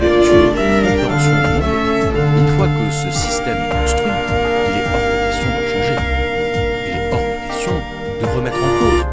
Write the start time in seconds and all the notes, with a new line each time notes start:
0.00 A#3 D4 F4 D5
0.29 A3
0.54 G3 A#4 E5
0.83 F5
0.96 G5
1.06 D3 A4 F5
1.60 A3 C#4 E5
2.14 D3 D4 F5
3.22 A#3 A#4
8.51 F4 D5 A#5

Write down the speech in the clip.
lecture et de compréhension du monde. Une fois que ce système est construit, il est hors de question d'en changer. Il est hors de question de remettre en cause